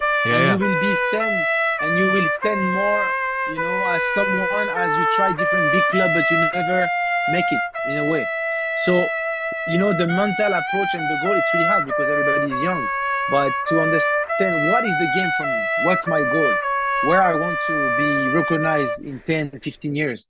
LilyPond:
\new Staff \with { instrumentName = "trumpet" } { \time 4/4 \tempo 4 = 101 d''4 b'4 e''4 d''4 | c''2 b'2 | a'4 d''4 e''4 f''4~ | f''4 e''2.~ |
e''4 fis''4 g''8 fis''8 e''4 | d''4 cis''2 d''4 | e''4 fis''4 e''4 d''4 | cis''4 d''2. | }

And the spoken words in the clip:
Yeah, and yeah. you will be stand and you will stand more you know, as someone as you try different big club, but you never make it in a way. So, you know, the mental approach and the goal, it's really hard because everybody is young. But to understand what is the game for me, what's my goal, where I want to be recognized in 10, 15 years.